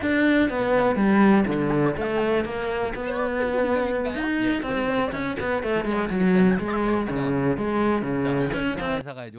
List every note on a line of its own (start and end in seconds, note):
0.01 0.49 D4
0.49 0.95 B3
0.95 1.44 G3
1.47 1.95 D3
1.96 2.44 A3
2.44 2.93 A#3
2.94 4.14 B3
4.14 4.62 D#4
4.62 5.11 C4
5.12 5.36 C#4
5.39 5.63 B3
5.63 5.84 A3
5.84 6.09 G#3
6.09 6.58 F#3
6.59 7.07 G#3
7.08 7.57 C#3
7.57 8.01 G#3
8.01 8.50 C#3
8.53 8.77 C#4
8.80 9.01 C4